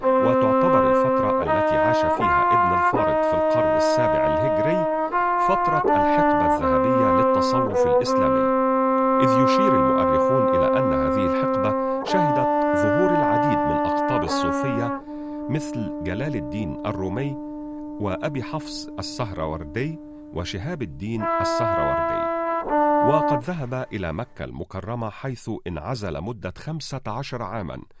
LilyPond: \new Staff \with { instrumentName = "trombone" } { \time 4/4 \tempo 4 = 82 c'2 dis'4 f'4 | dis'2. f'4 | d'4 c'4. b8 c'4~ | c'1~ |
c'8 d'2. cis'8~ | cis'8 d'2.~ d'8~ | d'1~ | d'4 e'2 d'4 | }